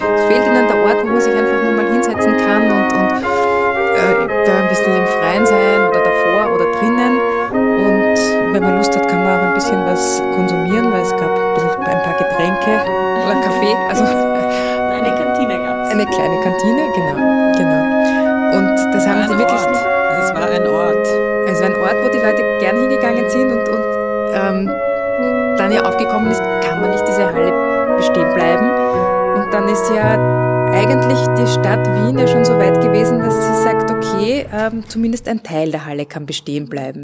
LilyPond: <<
  \new Staff \with { instrumentName = "trumpet" } { \time 4/4 \tempo 4 = 56 c''4 cis''4 dis''4 f''4 | dis''4 f''8 dis''8 cis''4 dis''4 | f''4 fis''2 gis''4 | ais''4 fis''2 ais''4 |
gis''4 fis''4 f''4 dis''4~ | dis''2. e''4 | fis''4. e''8 dis''4 cis''4 | b'2 gis'4 a'4 | }
  \new Staff \with { instrumentName = "horn" } { \time 4/4 gis'4 fis'8 f'8 dis'4 gis'8 ais'8 | c''2 ais'4 gis'4~ | gis'4 fis'4 ais'4 cis''4~ | cis''4 dis''2 cis''4 |
dis''2 cis''4 c''4~ | c''2. cis''4~ | cis''8 ais'8 b'8 cis''4 b'4 ais'8 | fis'2 e'2 | }
  \new Staff \with { instrumentName = "trombone" } { \time 4/4 dis'4 cis'4 gis'8 fis'8 f'8 g'8 | gis'8 fis'8 f'2 dis'4 | cis'2 fis'4. f'8 | fis'2.~ fis'8 f'8 |
dis'2 f'8 fis'8 gis'4~ | gis'1 | fis'8 e'8 dis'8 cis'8 dis'16 e'16 fis'4 e'8 | dis'2 b4 a4 | }
  \new Staff \with { instrumentName = "tuba" } { \time 4/4 gis4 ais4 c'4 cis'4 | gis4 a4 ais4 c'4 | cis'4 ais4 fis4 cis'4 | fis4 b2 fis'4 |
c'2 cis'4 gis4~ | gis2. cis'8 b8 | ais8 fis8 gis8 ais8 b4 fis4 | b,2 e4 cis4 | }
>>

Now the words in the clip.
Es fehlt ihnen der Ort, wo man sich einfach nur mal hinsetzen kann und, und äh, da ein bisschen im Freien sein oder davor oder drinnen. Und wenn man Lust hat, kann man auch ein bisschen was konsumieren, weil es gab ein, bisschen, ein paar Getränke oder Kaffee. Also Nein, eine Kantine gab es. Eine kleine Kantine, eine genau, kleine Kantine. genau. Und das haben sie wirklich. Ort. Also es war ein Ort. Es war ein Ort, wo die Leute gern hingegangen sind und und ähm, dann ja aufgekommen ist, kann man nicht diese Halle bestehen bleiben. Und dann ist ja eigentlich die Stadt Wien ja schon so weit gewesen, dass sie sagt, okay, ähm, zumindest ein Teil der Halle kann bestehen bleiben.